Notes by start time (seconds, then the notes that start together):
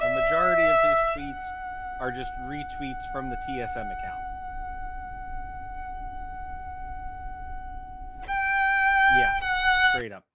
0.00 E5
1.17 F#5
8.27 G5
9.41 F#5